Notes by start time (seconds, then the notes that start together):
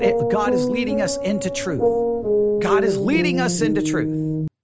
0.00 A#3
0.44 B3
0.87 C#4
1.79 A#3
2.23 G#3
2.67 G3
3.13 F3
3.58 D#3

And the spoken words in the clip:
Eh, God is leading us into truth. God is leading us into truth.